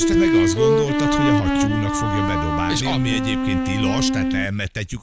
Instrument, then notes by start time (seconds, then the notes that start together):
viola
0.00 E4
0.56 A3
0.87 D4
1.42 C#4
1.68 D4
2.83 C4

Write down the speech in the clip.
te meg azt gondoltad, hogy a hattyúnak fogja bedobálni, És és apró- ami egyébként tilos, tehát ne emettetjük